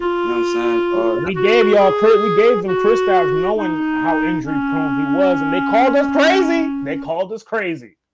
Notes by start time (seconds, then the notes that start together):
0.00 F4
1.32 F#4
1.76 G#4
2.65 F#4
3.54 D#4
4.42 C#4